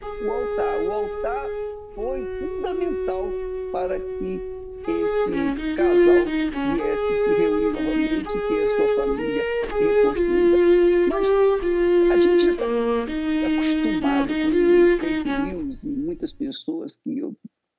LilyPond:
\new Staff \with { instrumentName = "viola" } { \time 4/4 \tempo 4 = 124 gis'1 | fis'1~ | fis'2 gis'4 cis'8 dis'8 | f'4 dis'8 cis'8 gis'2 |
dis'4 gis'2 ais'4 | gis'4 f'2 g'4 | f'2 ais4 dis'4~ | dis'4 cis'8 dis'8 f'4 dis'8 cis'8 | }